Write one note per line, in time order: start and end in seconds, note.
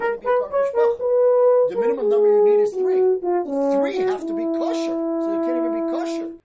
0.00 0.22 A#4
0.24 0.49 B4
0.50 0.73 C#5
0.73 0.98 A#4
0.99 1.73 B4
1.74 1.98 A#4
1.98 2.72 G#4
2.72 3.21 F#4
3.22 3.45 F4
3.45 3.93 C#4
3.93 4.17 F#4
4.18 6.40 E4